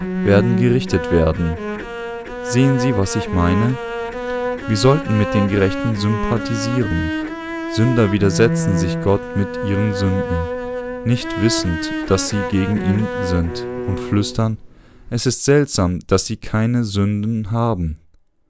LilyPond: \new Staff \with { instrumentName = "cello" } { \time 4/4 \tempo 4 = 134 fis2 b4 ais8 gis8 | ais4 b4.~ b16 ais8 gis8.~ | gis16 ais4 b4 cis'4 c'8.~ | c'16 cis'4 gis4 cis'4 dis'8.~ |
dis'16 e'2 e4.~ e16~ | e16 b2.~ b8.~ | b4 e'4 dis'4 cis'8 b8 | ais8 fis8 b4 b,2 | }